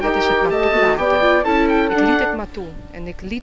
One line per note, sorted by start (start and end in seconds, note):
0.00 0.49 D#4
0.00 0.73 G4
0.00 0.49 A#4
0.00 0.48 G5
0.49 0.97 A3
0.49 0.97 D#5
0.49 0.97 A5
0.73 0.96 F#4
0.96 1.45 B3
0.96 1.20 G4
0.96 1.44 D5
0.96 1.43 G5
1.20 1.44 F4
1.43 1.93 C#4
1.43 1.91 E4
1.43 2.39 A4
1.43 1.67 A5
1.68 1.89 G5
1.89 2.39 D4
1.89 2.41 D4
1.89 2.36 F#5